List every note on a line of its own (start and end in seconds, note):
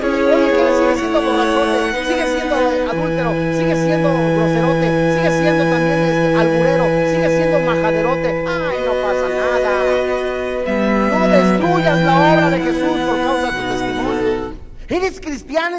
0.00 0.50 C#4
0.00 1.93 E4
0.00 0.94 G#4
0.00 0.95 C#5
0.50 0.98 B3
0.94 1.91 C#5
0.94 2.87 F#5
1.00 1.94 A3
1.92 2.91 B3
1.92 2.90 D#4
1.92 14.01 B4
2.87 8.70 E3
2.87 8.69 E4
2.87 8.68 G#5
8.69 10.64 B3
8.69 10.63 F#4
8.69 10.65 D#5
10.65 11.12 G3
10.65 11.59 B3
10.65 11.60 E5
11.12 11.61 F#3
11.59 12.59 E3
11.59 13.53 E4
11.59 12.57 G5
12.58 13.51 B3
12.58 14.51 F#5
13.51 14.48 B2
13.51 14.53 D#4
14.03 14.52 A4